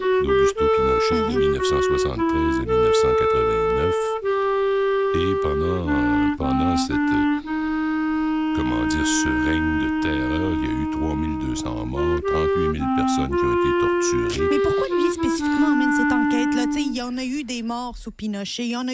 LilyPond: \new Staff \with { instrumentName = "clarinet" } { \time 4/4 \tempo 4 = 113 fis'8 g'8 a'4. g'8 fis'4 | e'4 a'2. | g'2. d'4 | c'4 d'4 dis'2~ |
dis'1~ | dis'2~ dis'8 f'8 g'4 | c'4 f'2 g'4 | f'8 e'8 d'2. | }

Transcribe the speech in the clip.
d'Augusto Pinochet de 1973 à 1989. Et pendant, pendant cette, comment dire, ce règne de terreur, il y a eu 3200 morts, 38 000 personnes qui ont été torturées. Mais pourquoi lui spécifiquement mène cette enquête-là? Tu sais, il y en a eu des morts sous Pinochet, il y en a